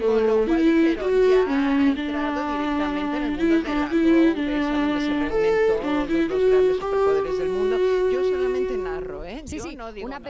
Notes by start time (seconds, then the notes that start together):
0.00 A3
0.47 E4
1.01 F#4
1.46 C#4
1.96 D4
3.39 E4
3.66 D4
3.90 E4
4.35 D4
5.30 A4
5.83 D4
6.08 E4
6.29 F#4
6.81 G4
7.25 F#4